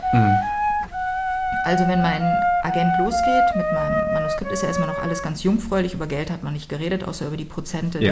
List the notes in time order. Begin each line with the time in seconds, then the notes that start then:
0.00 F#5
0.41 G#5
0.91 F#5
2.19 F5
2.65 F#5
3.09 F5
3.52 D#5
4.43 C#5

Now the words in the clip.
Mhm. Also wenn mein Agent losgeht mit meinem Manuskript, ist ja erstmal noch alles ganz jungfräulich. Über Geld hat man nicht geredet, außer über die Prozente Ja.